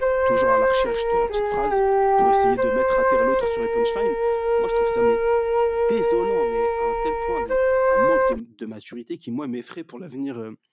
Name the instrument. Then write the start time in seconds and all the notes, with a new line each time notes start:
flute
0.00 C5
0.85 A#4
1.29 G#4
1.69 G4
2.57 C5
3.40 A#4
7.48 C5